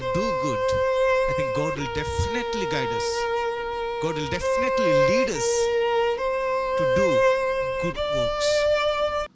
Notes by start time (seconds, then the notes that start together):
0.00 C5
1.78 A#4
4.40 C5
5.33 A#4
6.17 C5
7.95 D5